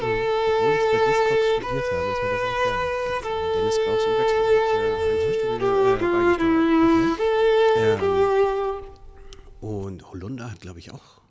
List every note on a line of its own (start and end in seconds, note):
0.00 1.60 A4
1.62 3.22 B4
3.23 5.59 A4
5.59 5.99 G4
6.00 6.38 F4
6.38 7.17 E4
7.17 7.97 A4
7.99 8.79 G4